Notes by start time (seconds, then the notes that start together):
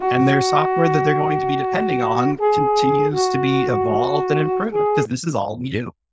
0.00 F#4
2.38 G#4
3.10 F#4
4.70 G#4